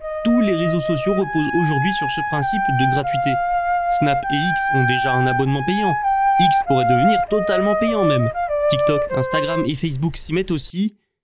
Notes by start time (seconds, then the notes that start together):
0.00 D#5
1.20 G#5
2.41 G5
3.02 F5
4.22 G5
5.45 G#5
6.03 G5
6.65 F5
7.28 D#5
7.88 D5
8.17 D#5
8.33 F5
8.48 D5
9.09 C5